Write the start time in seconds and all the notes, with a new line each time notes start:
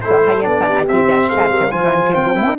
0.00 A3 E4 A4 C5
0.42 B3 D4 D5
0.66 G4
0.87 C4 E5
1.29 G#3 A4 F5
1.49 G3 A#4
1.70 F3 F4 C5 G#5
2.14 C4 G5
2.35 E4
2.45 A#4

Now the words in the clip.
ساحه صنعتی در شرق اوکراین که گمان